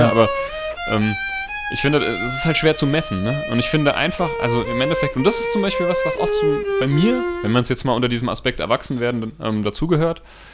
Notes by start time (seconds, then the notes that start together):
0.00 C#5
0.48 D#5
0.76 F5
1.00 G5
1.48 G#5
1.96 F5
2.71 D#5
4.18 A#4
4.64 C5
5.18 A#4
5.67 C5
6.16 G#4
6.64 G4
6.90 F4